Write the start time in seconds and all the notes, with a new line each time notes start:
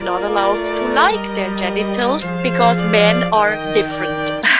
0.00 A#3 F4 A#4 D5
0.54 A3
1.10 G3 G4 D#5
2.20 F3 G#4 C5 F5
2.77 D5
3.32 D#3 A#4 D#5 G5
3.89 D5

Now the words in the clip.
not allowed to like their genitals because men are different.